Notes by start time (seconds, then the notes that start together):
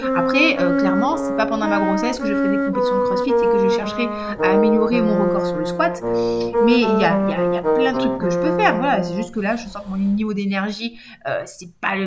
0.00 C4
0.53 C#4
1.08 C#3
1.61 D#4
2.18 C#4
2.72 B3
3.27 A#3
3.80 G#3
4.37 D#3
4.90 F3
6.00 A#2
6.52 A#3
6.80 A3
7.07 G3
7.34 F3
7.62 D#3
7.91 C3
8.19 F3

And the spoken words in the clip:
Après, euh, clairement, c'est pas pendant ma grossesse que je ferai des compétitions de crossfit et que je chercherai à améliorer mon record sur le squat. Mais il y a, y, a, y a plein trucs que je peux faire. Voilà, c'est juste que là, je sens que mon niveau d'énergie, euh, c'est pas le